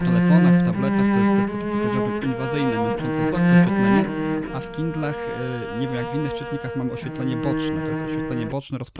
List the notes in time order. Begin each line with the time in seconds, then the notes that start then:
0.00 F3
0.74 G3
1.48 G#3
2.24 A#3
2.98 D#3
3.33 F3
3.67 G3
4.05 D#3
4.46 A#3
7.02 D#3